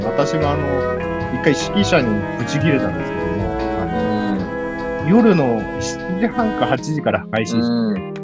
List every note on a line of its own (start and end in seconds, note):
0.00 0.49 A#3
0.00 0.97 F#4
0.00 0.49 C#5
0.00 0.49 E5
0.49 0.97 B3
0.49 2.42 B4
0.49 0.96 D#5
0.96 1.44 E3
0.96 2.42 E4
0.96 1.69 G#5
1.44 2.17 E4
1.71 1.93 F#5
1.93 3.38 G#5
2.19 2.43 D#4
2.42 2.63 C#4
2.42 2.90 D#4
2.42 2.92 D#5
2.63 2.87 C4
2.91 3.14 C#4
2.91 3.87 E4
2.91 3.40 G#4
3.14 3.37 B3
3.37 3.86 A3
3.37 3.88 C#5
3.37 4.36 F#5
3.87 4.36 B3
3.87 4.35 D#4
3.87 6.54 B4
4.36 6.27 E3
4.36 6.30 E4
4.36 6.31 G#5
6.27 6.75 B3
6.27 6.75 D#4
6.27 6.75 F#5
6.54 6.75 A4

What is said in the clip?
私もあの、一回指揮者にブチ切れたんですけども、あうのん。夜の7時半か8時から開始して、うん。